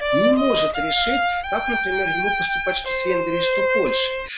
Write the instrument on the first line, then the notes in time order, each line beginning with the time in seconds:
violin
0.00 D5
0.36 D#5
0.73 F5
1.43 G5
2.84 C5